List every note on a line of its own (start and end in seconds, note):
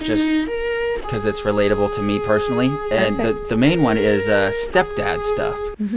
0.00 0.47 D#4
0.47 1.00 A#4
1.03 3.64 G#4
3.64 4.70 A#4
4.72 5.74 G#4